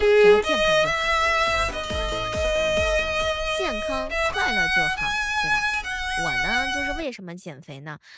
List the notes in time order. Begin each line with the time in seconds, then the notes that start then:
0.00 G#4
0.43 D#5
0.85 E5
1.72 D#5
4.10 E5
4.33 F#5
4.97 G#5
5.83 F#5